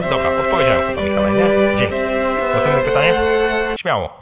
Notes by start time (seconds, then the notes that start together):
0.00 C4 G4 C5 E5
0.96 G3 B4 D5
1.89 C4 C5 E5
2.39 B3
2.84 A3 A4 F#5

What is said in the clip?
Dobra, odpowiedziałem chyba Michale, nie? Dzięki. Następne pytanie? Śmiało.